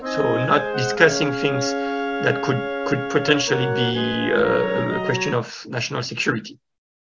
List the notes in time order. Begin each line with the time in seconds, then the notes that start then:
0.00 C4 D#4 D#5 G#5
0.49 G#3 G#4 C5
0.72 F#5
0.95 C#4 C#5 F5
3.45 A#3 F#4 F#5
3.93 G#3 B4 G#5
4.16 F4
4.42 F#3 C#5 A#5
4.64 C#4
4.87 F#4 D#5
5.14 C#5